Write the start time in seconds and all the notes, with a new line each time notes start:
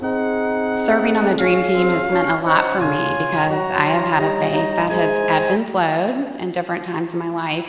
0.00 C4 D#4 G#4 F#5
1.37 C#4 F5
1.73 C4
2.09 C#4 C#5
2.42 D#4 C5 F#5
2.77 C#3 F4 C#5 G#5
3.47 F#3 F#4 A#5
3.85 F4
4.16 G3 D#4
4.88 G#3 C5 G#5